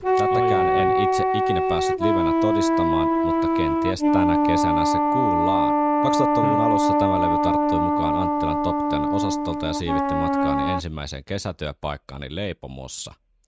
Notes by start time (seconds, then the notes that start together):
0.02 F#4
1.96 E4
3.95 D4
9.83 C#4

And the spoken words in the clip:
Tätäkään Ai, ai, ai. en itse ikinä päässyt livenä todistamaan, mutta kenties tänä kesänä se kuullaan. 2000-luvun Hmm. alussa tämä levy tarttui mukaan Anttilan Top Ten osastolta ja siivitti matkaani ensimmäiseen kesätyöpaikkaani Leipomossa.